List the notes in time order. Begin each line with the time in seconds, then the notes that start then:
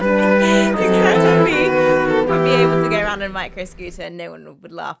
0.00 G3 D4 B4
0.38 E4
0.73 F#3 C4 D#4 A4
1.14 E3 E4
1.49 D#3 B3 F#4 B4
2.08 A4
2.26 E3 E4 G4